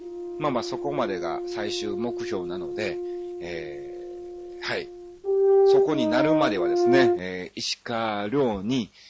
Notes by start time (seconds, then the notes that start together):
0.00 F4
5.24 G4
5.88 D#4
6.55 F4